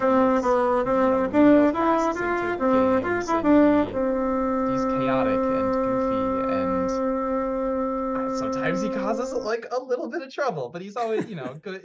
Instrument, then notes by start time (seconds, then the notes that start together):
bassoon
0.00 C4
0.42 B3
0.84 C4
1.32 D4
1.73 E4
2.14 F4
2.59 C4
3.02 F4
3.26 E4
3.42 D4
3.91 C4